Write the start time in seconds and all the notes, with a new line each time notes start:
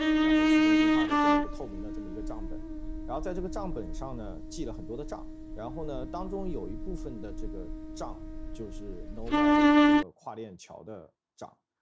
0.00 D#4
1.10 D4
1.44 D#4
9.31 D4